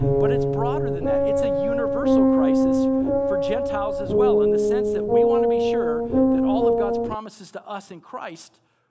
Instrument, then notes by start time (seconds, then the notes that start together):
tuba
0.00 C#3
1.03 C#4
2.02 C4
3.05 C#4
4.08 G#3
5.08 A#3
6.12 C4
6.59 A#3